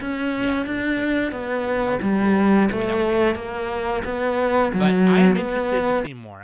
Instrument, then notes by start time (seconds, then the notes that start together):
cello
0.00 C#4
0.66 D4
1.31 B3
2.01 G3
2.71 A3
3.35 A#3
4.04 B3
4.73 F#3
5.36 B3